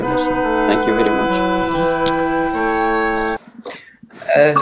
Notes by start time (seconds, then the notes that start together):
0.00 B3 D#4 B4 F#5
0.42 A3
0.84 G#3 E4
1.27 F#3
1.66 E3 G5
2.52 A3 C#5